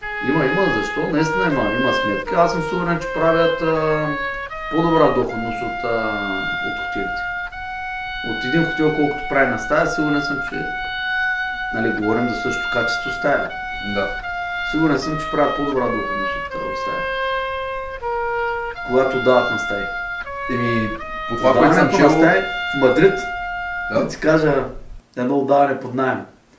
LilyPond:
\new Staff \with { instrumentName = "oboe" } { \time 4/4 \tempo 4 = 80 gis'4. ais'8 c''4 ais'4 | c''4 cis''4 dis''4 f''4~ | f''2 fis''2~ | fis''4 f''4 fis''2 |
f''2 fis''4 f''4 | dis''4 cis''4 c''2 | ais'4 f''2 cis''4 | dis''4 f''2. | }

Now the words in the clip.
Има, има, защо? Наистина има, има сметка. Аз съм сигурен, че правят а, по-добра доходност от, а, от хотелите. От един хотел, колкото прави на стая, сигурен съм, че нали, говорим за същото качество стая. Да. Сигурен съм, че правят по-добра доходност от, от стая. Когато дават на стаи. Еми, по това, което съм чел... стаи в Мадрид, да. Да. ти кажа едно отдаване под найем.